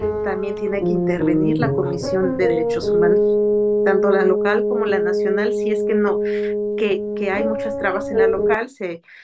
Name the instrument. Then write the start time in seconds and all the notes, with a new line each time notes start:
tuba
0.00 G#3
0.80 F3
1.18 D#3
1.61 C#3
2.02 C#4
2.21 C4
2.41 A#3
2.81 G#3
7.35 C#4
8.13 A3
8.37 G#3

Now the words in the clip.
también tiene que intervenir la Comisión de Derechos Humanos, tanto la local como la nacional, si es que no. que, que, hay muchas trabas en la local, se